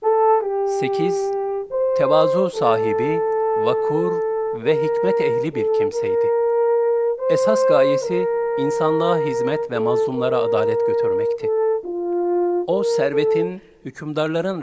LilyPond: \new Staff \with { instrumentName = "horn" } { \time 4/4 \tempo 4 = 142 a'4 g'2. | c''2 a'2~ | a'2. ais'4~ | ais'4 a'4 ais'2~ |
ais'4 c''2 ais'4~ | ais'2. a'4 | ais'2. a'4 | f'2 ais'4 a'4 | }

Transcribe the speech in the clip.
8. Tevazu sahibi, vakur ve hikmet ehli bir kimseydi. Esas gayesi insanlığa hizmet ve mazlumlara adalet götürmekti. O servetin hükümdarların